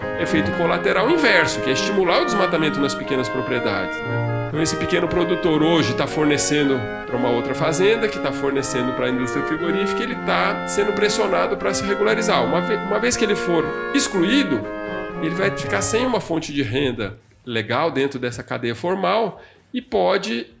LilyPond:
<<
  \new Staff \with { instrumentName = "oboe" } { \time 4/4 \tempo 4 = 119 gis'2 ais'4 c''4 | d''4 dis''4 f''2~ | f''4 dis''4 c''4 cis''4 | fis''2 f''2~ |
f''4 dis''4 d''4 e''4 | f''2. e''4 | f''2 cis''2~ | cis''4 c''4 cis''4 dis''4 | }
  \new Staff \with { instrumentName = "trumpet" } { \time 4/4 dis'4 f'8 gis'4 g'8 gis'4 | ais'2 c''4 ais'4~ | ais'8 gis'8 g'4 gis'2 | fis'4 gis'2.~ |
gis'4 a'4 ais'2 | a'2. g'8 ais'8~ | ais'8 a'4. f'2 | ais'4 gis'2. | }
  \new Staff \with { instrumentName = "horn" } { \time 4/4 c'2 dis'2 | f'4 dis'2. | d'4 dis'2 gis4 | cis'4 gis4 cis'2~ |
cis'4 dis'4 f'4 g'4 | c'1~ | c'2 ais2 | dis'2 cis'2 | }
  \new Staff \with { instrumentName = "double bass" } { \time 4/4 gis8 g8 f4 dis4 gis8 g8 | gis8 f8 g4 gis4 ais4 | ais,4 dis4 gis4 f4 | ais4 c'4 cis'4 cis4 |
cis'4 c'4 ais8 gis8 g4 | f4. g8 a8 ais8 c'4 | f2 ais4 gis4 | g4 gis8 fis8 f8 cis8 gis,4 | }
>>